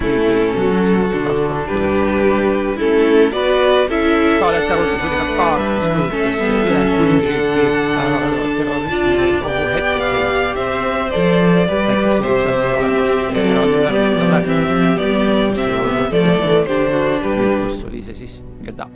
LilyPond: <<
  \new Staff \with { instrumentName = "violin" } { \time 4/4 \tempo 4 = 108 a'2. b'4~ | b'4 a'4 d''4 e''4 | fis''2 e''2~ | e''4 fis''2 a''4~ |
a''4 g''4 f''4 e''4 | d''2 e''2 | d''2 e''4 d''4 | e''4 d''4 c''4 b'4 | }
  \new Staff \with { instrumentName = "violin" } { \time 4/4 e'4 fis'2 g'4~ | g'4 e'4 b'4 a'4~ | a'4 b'2 a'4~ | a'1 |
d''2. c''4~ | c''4 b'4 c''4 g'4 | a'4 g'2.~ | g'4 a'4 g'8 fis'8 g'4 | }
  \new Staff \with { instrumentName = "viola" } { \time 4/4 cis'2 d'2~ | d'4 cis'4 fis'4 e'4 | d'2. cis'8 b8 | cis'4 d'2. |
f'4 g'2. | a'4 g'2 c'4~ | c'4 b4 c'4 b4 | c'8 b8 a4 d'2 | }
  \new Staff \with { instrumentName = "cello" } { \time 4/4 a4 fis4 d4 g4~ | g4 a4 b4 cis'4 | d'8 cis'8 b8 a8 g8 e8 a8 g8 | fis8 e8 d2. |
d'8 c'16 d'16 b2 c'4 | f4 g4 c4 c'4 | fis8 d8 g8 f8 e8 f8 g4 | c4 f8 e8 d4 g4 | }
>>